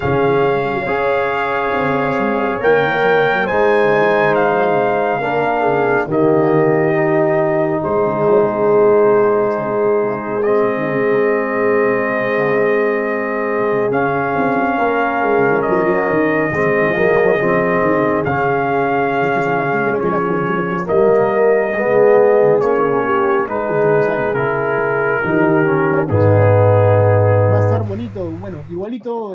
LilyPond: <<
  \new Staff \with { instrumentName = "trumpet" } { \time 4/4 \tempo 4 = 69 f''2. g''4 | gis''4 f''2 dis''4~ | dis''4 c''2. | dis''1 |
f''2 dis''2~ | dis''4 f''2 cis''4 | dis''2 cis''4 b'4 | ais'2 gis'2 | }
  \new Staff \with { instrumentName = "horn" } { \time 4/4 gis'4 cis''2. | c''2 ais'8 gis'8 g'4~ | g'4 gis'2.~ | gis'1~ |
gis'4 ais'2 gis'4~ | gis'1 | ais'4 gis'4. g'8 gis'4~ | gis'4 g'4 dis'2 | }
  \new Staff \with { instrumentName = "trombone" } { \time 4/4 cis'4 gis'2 ais'4 | dis'2 d'4 ais4 | dis'1 | c'1 |
cis'2. c'8 ais8 | c'4 cis'2. | ais4 b4 cis'4 dis'4 | e'4 dis'8 cis'8 b2 | }
  \new Staff \with { instrumentName = "tuba" } { \time 4/4 cis4 cis'4 c'4 ais4 | gis2 ais4 dis4~ | dis4 gis2.~ | gis1 |
cis'8 c'8 ais8 gis8 fis8 dis8 gis8 fis8 | f8 dis8 cis2 f4 | g4 gis4 ais4 gis4 | cis4 dis4 gis,2 | }
>>